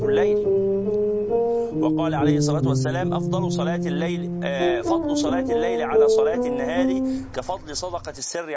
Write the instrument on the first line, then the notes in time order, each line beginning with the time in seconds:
tuba
0.00 G#3
0.44 G3
0.84 G#3
1.29 A#3
1.71 D#3
2.18 D3
2.59 C3
3.00 F3
4.59 F4
4.85 E4
5.02 D4
5.28 C4
5.48 A#3
5.91 A3
6.33 B3
6.75 C4